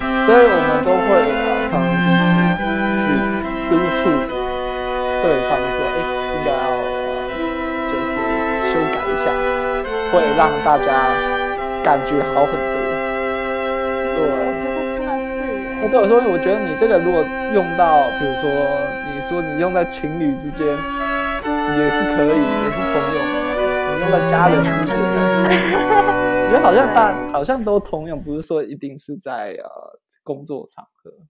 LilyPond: <<
  \new Staff \with { instrumentName = "violin" } { \time 4/4 \tempo 4 = 70 e''4 f''4 g''2 | e''4 dis''2.~ | dis''8 e''2. fis''8~ | fis''8 g''4 e''2~ e''8~ |
e''4. g''2~ g''8~ | g''1~ | g''8 e''8 fis''4 e''4 d''4 | cis''8 d''16 e''16 cis''4 b'2 | }
  \new Staff \with { instrumentName = "oboe" } { \time 4/4 g'4 a'8 b'8 c''4 b'4 | c''4 b'2.~ | b'4. a'4 b'4 c''8~ | c''8 d''4 c''2~ c''8~ |
c''1~ | c''1 | cis''4 a'4 b'8 cis''4 b'8~ | b'8 ais'16 gis'16 ais'4 fis'2 | }
  \new Staff \with { instrumentName = "saxophone" } { \time 4/4 c'2~ c'8 d'8 e'4~ | e'4 fis'2.~ | fis'8 e'4. fis'8 g'4 a'8~ | a'8 g'2.~ g'8~ |
g'4. e'2~ e'8~ | e'1~ | e'4 d'4. cis'8 d'8 fis'8 | g'8 cis'8 fis'8 e'8 d'2 | }
  \new Staff \with { instrumentName = "cello" } { \time 4/4 c'8 b8 a4 f4 g4 | c'4 b2.~ | b8 c'2 b4 a8~ | a8 b4 c'2~ c'8~ |
c'1~ | c'1 | cis'4 d'4 gis8 ais8 b4 | e4 fis4 b,2 | }
>>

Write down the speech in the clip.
所以我们都会呃常常彼此去督促对方说，哎，应该要呃就是修改一下，会让大家感觉好很多。对、嗯，我觉得真的是哎、欸。对我说，我觉得你这个如果用到，比如说你说你用在情侣之间，也是可以，也是通用的嘛。你用在家人之间也是通用的。我觉得好像大好像都通用，不是说一定是在呃工作场合，